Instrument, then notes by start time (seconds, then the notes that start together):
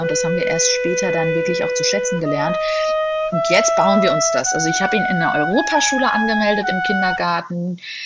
clarinet
0.00 B4
2.23 D#5
3.31 E5
4.43 F#5
5.53 G#5
6.62 F#5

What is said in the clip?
Und das haben wir erst später dann wirklich auch zu schätzen gelernt. Und jetzt bauen wir uns das. Also ich habe ihn in der Europaschule angemeldet im Kindergarten.